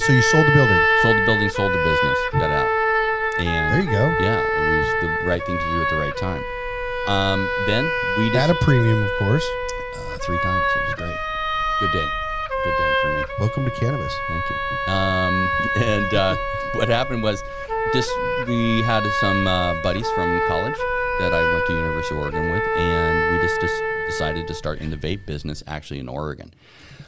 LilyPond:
\new Staff \with { instrumentName = "oboe" } { \time 4/4 \tempo 4 = 78 a'2 b'4 a'4~ | a'8 gis'8 a'2 cis''4 | b'1~ | b'4~ b'16 cis''4 dis''4.~ dis''16~ |
dis''16 c''4 cis''2~ cis''8.~ | cis''2. a'8 b'8 | cis''2 a'4 b'4~ | b'4 a'2. | }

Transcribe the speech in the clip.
So you sold the building. sold the building, sold the business, got out. And There you go. yeah, it was the right thing to do at the right time. Um, then we just At a premium, of course. uh, three times. It was great. Good day. Good day for me. Welcome to cannabis. Thank you. Um, and uh, what happened was, just we had some uh, buddies from college that I went to University of Oregon with, and we just, just decided to start in the vape business actually in Oregon.